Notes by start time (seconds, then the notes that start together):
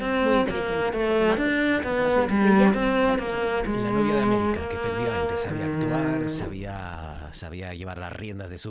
0.00 C4
0.50 A#3
0.93 A3
1.37 D4
1.83 B3
2.29 G3
2.74 C4
3.18 A#3
3.66 G#3
4.56 A#3
5.48 D#3